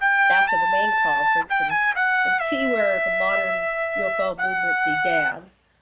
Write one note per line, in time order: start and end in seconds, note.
0.00 0.47 G5
0.47 1.44 A5
1.49 1.69 G5
1.69 1.94 G#5
1.95 2.39 F#5
2.39 4.33 E5
4.37 5.32 F#5